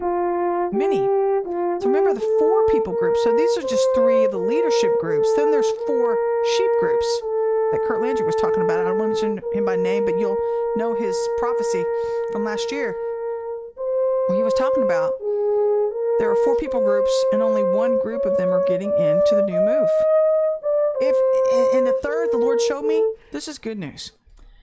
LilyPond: \new Staff \with { instrumentName = "horn" } { \time 4/4 \tempo 4 = 83 f'4 g'4 f'8 g'8 a'4 | ais'4 c''4 ais'4 a'4 | ais'2 a'2~ | a'4 ais'2.~ |
ais'2. c''4~ | c''4 gis'4 ais'4 c''4~ | c''4 cis''4 d''4 dis''4~ | dis''8 d''8 c''4. ais'4 a'8 | }